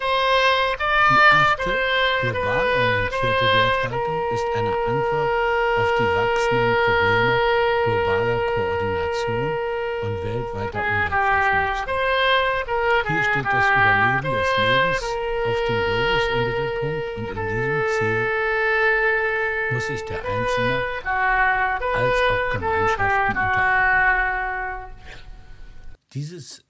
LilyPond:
\new Staff \with { instrumentName = "oboe" } { \time 4/4 \tempo 4 = 77 c''4 d''4 c''4 b'4 | c''4 ais'2.~ | ais'1~ | ais'4.~ ais'16 gis'8 g'4 c''8.~ |
c''16 ais'8 gis'8 g'4 c''4 ais'8.~ | ais'2~ ais'16 a'4.~ a'16~ | a'2 b'4 fis'4 | b'4 a'8 g'8 fis'2 | }